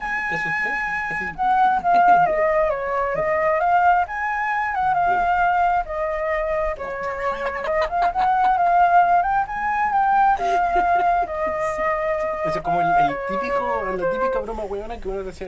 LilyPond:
\new Staff \with { instrumentName = "flute" } { \time 4/4 \tempo 4 = 133 gis''2. fis''4 | f''4 dis''4 cis''4 dis''4 | f''4 gis''4. fis''8 f''4~ | f''4 dis''2 cis''4~ |
cis''4 dis''8 f''8 fis''4 f''4~ | f''8 g''8 gis''4 g''4 f''4~ | f''4 dis''2. | f''4 cis''2 c''4 | }